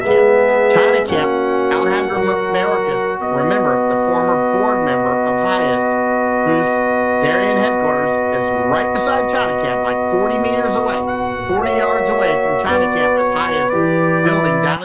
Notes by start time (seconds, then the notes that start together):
0.00 G#3 B3 G#4 E5
1.06 A#3 C#4 F#4 F#5
2.12 F#3 F#4 A#4
3.19 B3 B4 D#5
11.07 F#5
11.60 A#3 C#5 E5
12.67 B3 B4 D5
13.17 C#5
13.69 E3 G4 D5
14.24 E4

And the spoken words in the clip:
Camp. China Camp, Alejandro Mayorkas, remember the former board member of HIAS, whose Darien headquarters is right beside China Camp, like 40 meters away, 40 yards away from China Camp, as HIAS building down